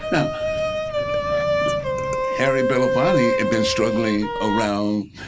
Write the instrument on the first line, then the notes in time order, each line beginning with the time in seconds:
violin
0.00 D#5
0.92 D5
1.83 C5
4.21 A#4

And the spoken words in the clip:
Now, Harry Belafonte had been struggling around,